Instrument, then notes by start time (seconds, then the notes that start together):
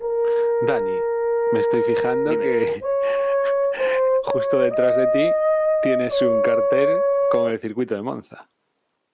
horn
0.00 A#4
2.81 C#5
3.77 C5
4.24 C#5
4.70 D#5
6.10 C#5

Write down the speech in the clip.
Dani, me estoy fijando Dime. que justo detrás de ti tienes un cartel con el circuito de Monza.